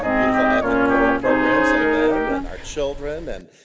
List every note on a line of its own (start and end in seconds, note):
0.00 0.59 G#2
0.00 0.62 C4
0.00 0.31 G#4
0.00 0.61 D#5
0.32 0.62 G4
0.61 1.20 A#2
0.61 1.21 C#4
0.61 0.88 F4
0.61 1.19 C#5
0.88 1.18 G4
1.22 1.51 C3
1.22 2.25 D#4
1.22 2.10 G#4
1.22 1.77 C5
1.51 1.79 C#3
1.77 2.38 D#3
1.77 2.36 A#4
2.10 2.39 G4
2.26 2.41 C#4